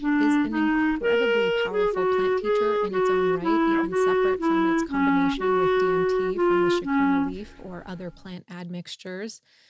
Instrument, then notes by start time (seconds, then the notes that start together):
clarinet
0.00 D4
0.49 D#4
1.00 A#4
1.71 G#4
1.92 F#4
2.41 G#4
2.90 F#4
3.41 E4
3.88 F#4
4.38 E4
4.87 C#4
5.37 F#4
6.34 F4
6.81 C#4